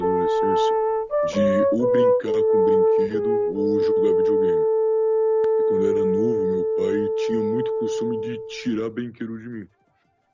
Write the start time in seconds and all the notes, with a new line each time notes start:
0.00 A4
1.09 D5
1.33 C#5
1.78 B4
2.24 A4
3.11 G#4
3.54 A4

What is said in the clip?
adolescência, de ou brincar com brinquedo ou jogar videogame. E quando eu era novo, meu pai tinha muito costume de tirar brinquedo de mim.